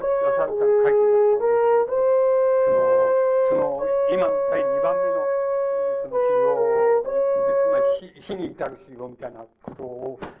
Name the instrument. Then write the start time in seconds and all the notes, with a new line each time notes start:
horn
0.00 C#5
0.48 G#4
1.39 A#4
1.88 C5
3.77 C#5
6.11 B4
6.56 A#4
7.04 C#5